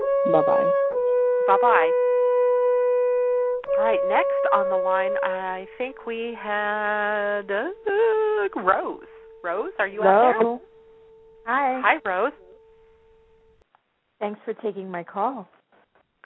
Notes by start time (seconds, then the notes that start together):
0.00 C#5
0.92 B4
3.65 C#5
5.45 A4